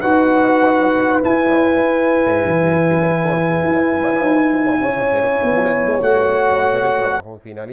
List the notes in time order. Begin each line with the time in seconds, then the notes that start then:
0.00 D#4 F#4 B4 F#5
1.21 E4 G#5
2.44 E3
3.62 E4
4.20 D#4
4.80 C#4 C#5
5.42 B3
6.00 A3 F#4 F#5